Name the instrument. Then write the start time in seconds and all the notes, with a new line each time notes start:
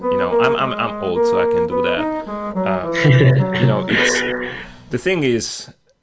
bassoon
0.00 B3
0.29 A#3
0.58 G#3
1.13 A#3
1.68 B3
1.96 D#4
2.26 G#3
2.54 F#3
2.81 E3
3.37 F#3
3.94 B2